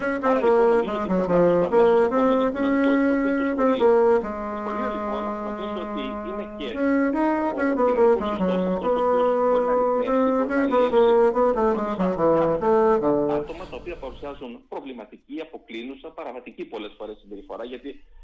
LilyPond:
\new Staff \with { instrumentName = "bassoon" } { \time 4/4 \tempo 4 = 143 cis'8 c'8 ais4 gis8 fis8 f4 | ais4 c'4 cis'2~ | cis'8 c'8 ais4 gis2~ | gis1 |
cis'4 dis'4 cis'8 b8 ais8 gis8 | fis4 b2. | c'4 cis'8 b8 ais4 b8 a8 | gis8 fis8 e4 a4 d4 | }